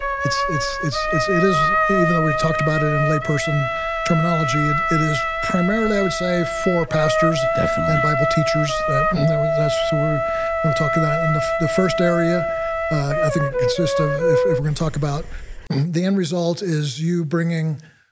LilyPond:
\new Staff \with { instrumentName = "flute" } { \time 4/4 \tempo 4 = 131 cis''2 dis''2~ | dis''2. e''4~ | e''1~ | e''2. dis''4 |
e''2. dis''4 | e''1~ | e''1~ | e''8 dis''8 cis''8 b'8 cis''4 b'4 | }